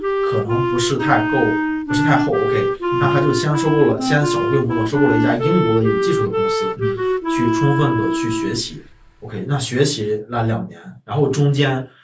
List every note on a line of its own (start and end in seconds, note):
0.00 0.46 G4
0.46 0.92 F4
0.96 1.85 D#4
1.85 2.30 D4
2.30 2.76 G4
2.79 3.49 F4
3.49 3.96 E4
3.96 4.19 C4
4.20 4.66 F4
4.66 4.89 E4
4.90 5.36 D4
5.36 5.81 A4
5.81 6.28 G4
6.29 6.76 A4
6.78 6.95 G4
6.95 7.18 F#4
7.21 8.61 E4